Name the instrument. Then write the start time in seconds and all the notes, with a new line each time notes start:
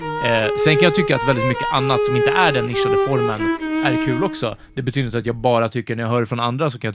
violin
0.00 A#4
0.42 G#4
1.12 A#4
1.35 C5
1.53 A#4
1.77 G#4
2.71 G4
3.12 G#4
3.38 E4
3.59 D#4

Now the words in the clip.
Eh, sen kan jag tycka att väldigt mycket annat som inte är den nischade formen är kul också. Det betyder inte att jag bara tycker, när jag hör från andra så kan jag